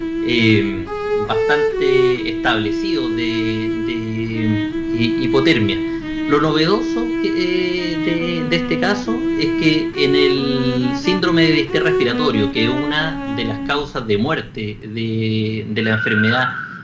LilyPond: \new Staff \with { instrumentName = "viola" } { \time 4/4 \tempo 4 = 139 e'2 gis'4 a'4 | fis'4 e'2.~ | e'2 dis'4 e'4~ | e'2 dis'4 e'4~ |
e'2 dis'4 b4~ | b4 e'2 fis'4 | b4 cis'8 d'8 e'4 fis'4 | b8 cis'8 d'4 cis'2 | }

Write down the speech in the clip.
eh, bastante establecidos de hipotermia. Lo novedoso eh, de, este caso es que en el síndrome de distrés respiratorio, que es una de las causas de muerte de, la enfermedad